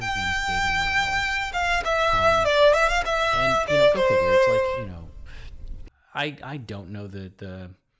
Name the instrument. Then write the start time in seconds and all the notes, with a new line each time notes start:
violin
0.00 G5
1.53 F5
1.84 E5
2.44 D5
2.74 E5
2.88 F5
3.05 E5
3.67 D5
3.95 C5